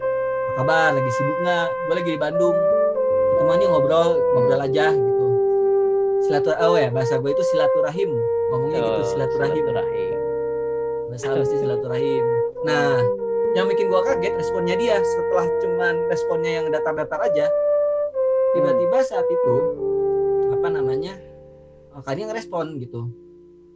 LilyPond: \new Staff \with { instrumentName = "horn" } { \time 4/4 \tempo 4 = 91 c''2.~ c''8 d''8~ | d''8 c''4. b'4 g'4~ | g'2 a'8 ais'8 c''4 | ais'1~ |
ais'4 gis'4 ais'4 b'4 | ais'1~ | ais'2 d''4. c''8~ | c''4 b'4 g'2 | }